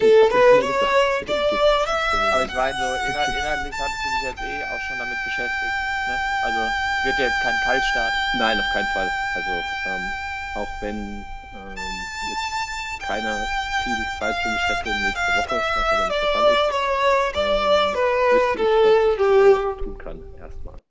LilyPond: \new Staff \with { instrumentName = "violin" } { \time 4/4 \tempo 4 = 97 a'8 b'8 cis''4 d''4 e''4 | fis''2 a''4 g''4~ | g''1~ | g''1~ |
g''2. a''4~ | a''4 g''2 f''4 | g''8 f''8 e''4 d''4 cis''4 | d''4 b'4 a'4 g'4 | }